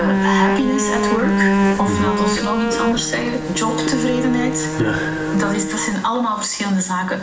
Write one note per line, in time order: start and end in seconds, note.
0.00 0.59 G3
0.60 1.19 G#3
1.19 1.77 G3
1.77 2.36 G#3
2.40 2.95 A#3
2.95 5.92 D#3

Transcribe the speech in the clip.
happiness at work, of mm -hmm. laat ons nog iets anders zeggen, jobtevredenheid, ja. dat, is, dat zijn allemaal verschillende zaken.